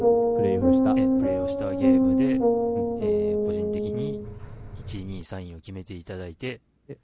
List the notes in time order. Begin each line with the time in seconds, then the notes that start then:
0.00 A#3
0.61 C4
1.22 C#4
1.81 C4
2.40 A#3
3.00 G#3